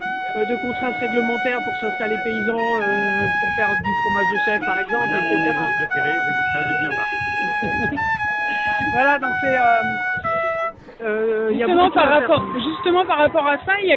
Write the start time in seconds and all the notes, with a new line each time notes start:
0.00 F#5
2.57 A#5
2.80 G#5
3.83 A#5
4.33 G#5
4.61 F#5
4.87 G#5
5.89 F#5
6.90 G#5
7.96 A5
8.18 G#5
9.21 F#5
10.23 E5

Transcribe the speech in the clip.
de contraintes réglementaires pour s'installer paysan, euh, pour faire du fromage de chef, par exemple, Madame, je vous bien bas. voilà, donc c'est. euh, euh, il y a Justement par, rapport, justement par rapport à ça, il y a